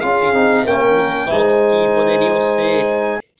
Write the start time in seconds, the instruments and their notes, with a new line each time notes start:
0.00 tuba C#4, trombone F4, horn G#4, trumpet F5
0.33 tuba C4, trombone D#4
0.64 tuba A#3, trombone C#4, horn A#4, trumpet G5
1.30 tuba G#3, trombone D#4, horn C5, trumpet G#5